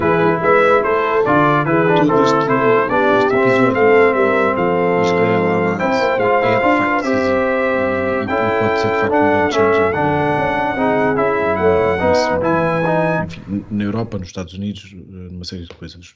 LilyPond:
<<
  \new Staff \with { instrumentName = "trumpet" } { \time 4/4 \tempo 4 = 145 b'4 e''4 c''4 d''4 | b'4 a'4 c''4 d''4 | e''4 f''4 e''4 f''4~ | f''2 g''4 f''4~ |
f''4 e''2. | g''2 fis''4 e''4 | fis''2. e''4 | fis''2 gis''2 | }
  \new Staff \with { instrumentName = "horn" } { \time 4/4 gis'4 b'4 a'2 | gis'4 e'4 a'4 g'4~ | g'4 a'4 ais'4 a'4~ | a'2 c''2~ |
c''8 b'8 c''2. | a'1~ | a'2 gis'2 | cis''4 b'2. | }
  \new Staff \with { instrumentName = "trombone" } { \time 4/4 e'2. f'4 | e'8 d'8 c'4 e'4 d'4 | c'1~ | c'2 e'4 f'8 e'8 |
f'4 g'2. | e'2 d'4 cis'4 | d'2 dis'4 e'4~ | e'4 dis'4 e'4 dis'4 | }
  \new Staff \with { instrumentName = "tuba" } { \time 4/4 e4 gis4 a4 d4 | e4 a2 b4 | c'4 a4 g4 f4~ | f2 c'8 ais8 gis4 |
d'4 c'2. | cis'2 d'4 a4 | d4 cis'4 c'4 cis'4 | a4 b4 e2 | }
>>